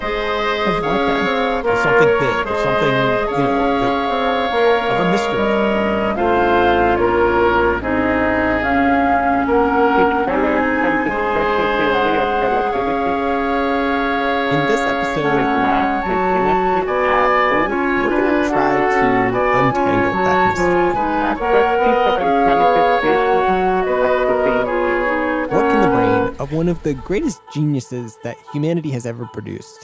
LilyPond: <<
  \new Staff \with { instrumentName = "flute" } { \time 4/4 \tempo 4 = 73 dis''4 f''4 cis''4 dis''4 | f''2~ f''8 dis''4 f''8~ | f''8 cis''4 dis''4 f''4 fis''8~ | fis''8 gis''2 fis''4 f''8~ |
f''2~ f''8 fis''4 a''8~ | a''8 gis''2 fis''4 gis''8~ | gis''8 a''8 gis''4 fis''4 f''4 | fis''4 dis''4 cis''4 fis''4 | }
  \new Staff \with { instrumentName = "oboe" } { \time 4/4 c''4 cis''4 f'8 cis''8 c''4 | cis''2.~ cis''8 c''8~ | c''8 ais'4 gis'2 ais'8~ | ais'8 gis'4 c''2 cis''8~ |
cis''1~ | cis''8 d''4 cis''8 b'8 a'4 d''8 | cis''4. b'8 cis''8 dis''8 cis''4~ | cis''4 b'8 ais'8 gis'4 cis''8 b'8 | }
  \new Staff \with { instrumentName = "clarinet" } { \time 4/4 gis'2 ais'4 gis'4~ | gis'4. ais'2 f'8~ | f'4. dis'4 cis'4.~ | cis'8 dis'4 gis'2~ gis'8~ |
gis'2~ gis'8 cis'4 fis'8~ | fis'4. f'4 fis'4. | f'8 fis'8 f'8 dis'8 ais'4 gis'4 | fis'2 f'8 dis'8 cis'4 | }
  \new Staff \with { instrumentName = "bassoon" } { \time 4/4 gis4 cis'8 c'8 ais4 gis4 | cis'4 c'8 ais8 gis8 g4 a8~ | a8 ais4 c'4 cis'4 ais8~ | ais8 c'4 gis2 cis'8~ |
cis'2~ cis'8 a8 gis8 fis8~ | fis8 b4 cis'8 d'4 cis'8 b8 | cis'8 fis8 f8 gis8 ais8 b8 cis'8 b8 | ais8 fis8 b2 ais4 | }
>>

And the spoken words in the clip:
Of what though? Of something big, of something, you know, that, of a mystery. It followed from the special theory of relativity In this episode, that mass and energy are both we're going to try to untangle that mystery. are different manifestations of the same thing. What can the brain of one of the greatest geniuses that humanity has ever produced,